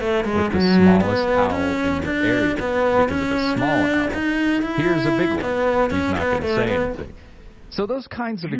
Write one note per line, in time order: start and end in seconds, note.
0.00 0.24 A3
0.24 0.50 G#3
0.53 1.01 F#3
1.01 1.50 B3
1.50 2.01 C#4
2.05 2.56 D4
2.59 3.09 B3
3.09 3.57 C#4
3.57 4.09 D4
4.13 4.62 D#4
4.62 5.38 E4
5.41 5.90 B3
5.90 6.16 C#4
6.18 6.41 B3
6.41 6.67 A3
6.67 6.93 B3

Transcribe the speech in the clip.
with the smallest owl in your area because if a small owl hears a big one, he's not going to say anything. So those kinds of hmm.